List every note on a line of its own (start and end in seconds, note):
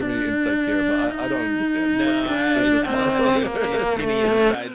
0.00 1.10 D4
1.10 2.25 D#4
2.27 2.85 D4
2.85 3.42 C4
3.42 4.00 A#3
4.00 4.55 A3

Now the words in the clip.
have any insights here, but I, I don't understand. No, I, I don't have any is. any insights